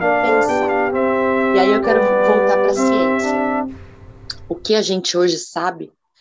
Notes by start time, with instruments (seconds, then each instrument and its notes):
0.00 tuba A#3, trombone D4, horn D5, trumpet F5
0.25 tuba A3, horn C5
0.47 tuba B3, horn G4, trumpet G5
0.68 trumpet F5
0.91 trombone C4, tuba C4, trumpet E5
1.83 tuba G3, trombone B3, trumpet D5
2.75 trombone C4, tuba C4, trumpet E5
3.22 trombone D4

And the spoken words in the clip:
pensai. E aí eu quero voltar para a ciência. O que a gente hoje sabe